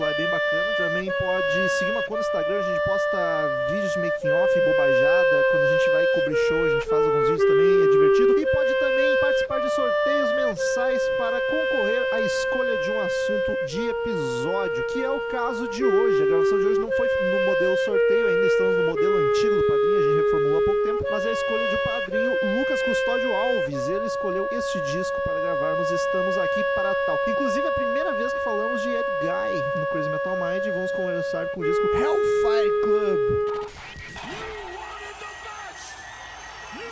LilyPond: \new Staff \with { instrumentName = "clarinet" } { \time 4/4 \tempo 4 = 57 d''4 cis''4 d''2 | c''2 ais'8 a'8 g'4 | c''4 d''4 c''2~ | c''4 ais'2 g'4 |
c''4 ais'4 gis'2 | cis''4 c''4. cis''4.~ | cis''1~ | cis''2 gis'2 | }